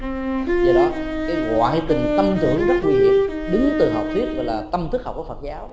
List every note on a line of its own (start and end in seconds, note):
0.00 0.47 C4
0.47 0.91 F4
0.91 1.84 D#4
1.88 2.35 D4
2.35 2.58 D#4
2.58 2.81 F4
2.81 3.28 G4
3.28 4.69 D#4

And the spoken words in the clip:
Do đó, cái ngoại tình tâm tưởng rất nguy hiểm, đứng từ học thuyết, gọi là tâm thức học của phật giáo.